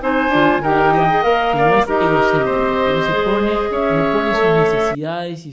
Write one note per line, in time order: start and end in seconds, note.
0.00 0.28 C4
0.00 0.31 D#4
0.00 0.62 C5
0.00 0.64 G#5
0.28 0.59 D4
0.28 0.63 F4
0.62 1.24 D#4
0.62 1.09 G4
0.62 0.93 A#4
0.62 1.23 G5
0.93 1.55 D#5
1.09 1.22 G#4
1.22 1.85 A#3
1.22 1.84 A#4
1.22 1.85 F5
1.57 1.86 D5
1.86 2.48 D#4
1.86 3.10 G4
1.86 2.45 A#4
1.86 3.73 D#5
2.45 3.09 C4
2.45 3.69 C5
3.10 3.70 G#3
3.10 4.34 G#4
3.70 4.31 C#4
3.70 4.95 C#5
3.70 4.95 E5
4.31 4.93 A3
4.31 4.95 A4